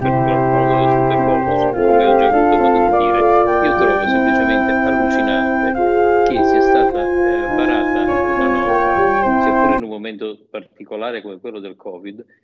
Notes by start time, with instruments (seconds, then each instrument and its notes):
0.00 tuba C3, horn E4, flute G4 C5
1.17 tuba C4
1.46 tuba A#3, horn D4
1.72 tuba A3, horn C4, flute F4 F5
2.02 flute G4
2.30 tuba D4, horn F4, flute A4
2.58 tuba C4
2.88 tuba A#3, flute D5
3.18 tuba A3
3.44 tuba A#3, flute G5
3.76 tuba G3
4.02 tuba C4, horn E4, flute C5
5.74 tuba F4, horn G#4, flute F5
6.34 tuba E4, horn G4, flute G5
6.91 tuba F4, horn F4, flute G#5
7.49 tuba D#4
8.06 tuba C#4, flute C#5
8.35 tuba C4
8.65 tuba A#3, flute G5
8.96 tuba G3
9.22 tuba C4, horn E4, flute C5